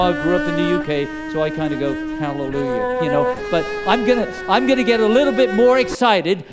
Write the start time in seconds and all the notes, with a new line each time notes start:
0.00 D4
0.83 D#4
2.53 B3
3.36 G#4
4.21 F#4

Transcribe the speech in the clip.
I grew up in the UK, so I kind of go, Hallelujah, you know. But I'm going to I'm going to get a little bit more excited